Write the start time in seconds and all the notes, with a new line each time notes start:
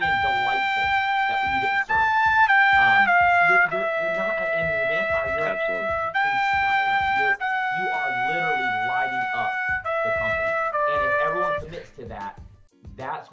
0.00 G5
1.88 A5
2.48 G5
3.06 F5
3.70 E5
6.13 G5
7.39 F#5
9.84 E5
10.72 D5